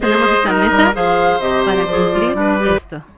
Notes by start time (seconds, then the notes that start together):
0.00 G#3 G#4 C5 D#5
0.43 D#4 A#4
0.70 G3
0.94 F3 G#4 C5 F5
1.39 C3 G4 D#5
1.64 D5
1.85 F3 G#4
2.12 F4
2.33 G3 D4 B4
2.60 G4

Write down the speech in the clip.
tenemos esta mesa para cumplir esto.